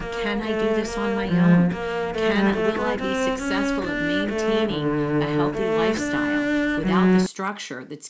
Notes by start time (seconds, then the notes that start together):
0.00 A#3
0.43 A3
0.85 A#3
1.28 F3
1.72 A#3
2.14 A3
2.35 G3
2.53 A3
2.77 B3
2.99 C4
3.39 C#4
3.85 D4
4.29 A3
4.69 D3
5.53 A3
5.97 D4
6.83 F#3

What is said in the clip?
Can i do this on my own? Can I, will i be successful at maintaining a healthy lifestyle without the structure that's